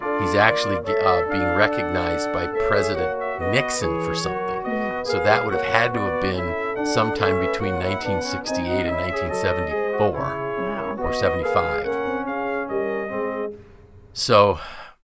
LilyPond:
<<
  \new Staff \with { instrumentName = "trumpet" } { \time 4/4 \tempo 4 = 142 d''2 e''4 f''4 | fis''2 e''4 fis''8 e''8 | dis''4 cis''2 dis''4 | f''4 fis''4 d''4 e''4 |
fis''4 e''4 fis''2 | gis''8 fis''8 e''4 dis''2 | cis''2 dis''4 f''4 | fis''4 f''4 dis''2 | }
  \new Staff \with { instrumentName = "horn" } { \time 4/4 a'4 d''4 cis''4 d''4~ | d''2 cis''2 | b'2 ais'4 b'4~ | b'4 cis''4 b'4 a'4~ |
a'4. b'8 cis''4 b'4 | dis''4. cis''4. c''4 | gis'4. ais'8 b'2 | ais'4 gis'4 ais'4 gis'4 | }
  \new Staff \with { instrumentName = "trombone" } { \time 4/4 f'2 a'2~ | a'2~ a'8 gis'8 fis'4~ | fis'4 gis'4 fis'2 | gis'4 fis'2 e'4 |
d'4 cis'4 fis'8 e'8 d'8 cis'8 | dis'4 e'8 gis'8 a'4 gis'8 fis'8 | e'2 fis'4 gis'4 | cis'2. c'4 | }
  \new Staff \with { instrumentName = "tuba" } { \time 4/4 d'4 ais4 a4 d'4~ | d'2 a4 ais4 | b4 e4 fis4 b4 | ais8 gis8 ais4 b4 cis'4 |
d'4 a4 ais4 b4 | c'4 cis'4 fis4 gis4 | cis4 cis'4 b4 ais8 gis8 | ais8 c'8 cis'4 g4 gis4 | }
>>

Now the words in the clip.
he's actually uh, being recognized by President Nixon for something. Mhm. So that would have had to have been sometime between 1968 and 1974 Wow. or 75. So,